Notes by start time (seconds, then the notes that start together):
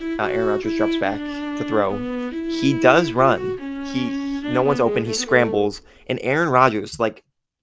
0.00 E4
0.19 F#4
0.63 E4
1.03 D4
1.90 B3
2.32 E4
3.17 F4
3.36 F#4
3.58 C#4
4.42 D4
4.63 B3
4.82 G#3
5.06 A3
5.18 B3
5.26 A3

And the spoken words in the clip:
Uh, Aaron Rodgers drops back to throw. He does run. He no one's open, he scrambles, and Aaron Rodgers, like,